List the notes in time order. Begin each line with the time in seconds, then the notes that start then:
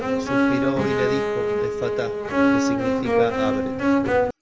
0.00 C4
0.25 C#4
0.77 G#3
2.30 C#4
2.79 C4
3.04 A#3
3.30 C4
3.79 C#4
4.06 B3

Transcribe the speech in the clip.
suspiró y le dijo, Efatá, que significa ábrete.